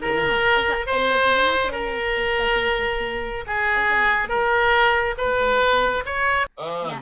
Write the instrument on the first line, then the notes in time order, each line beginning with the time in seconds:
oboe
0.01 A#4
0.86 C5
1.71 A#4
3.46 G#4
4.28 A#4
5.17 B4
6.05 C#5